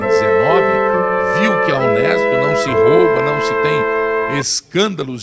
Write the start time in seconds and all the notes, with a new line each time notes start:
0.00 A3 A4 C5 E5
0.48 G3
0.91 F#3 D5
1.76 G#3 E4 B4 E5
2.67 A3 A4 C5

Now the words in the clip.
em 19, viu que é honesto, não se rouba, não se tem escândalos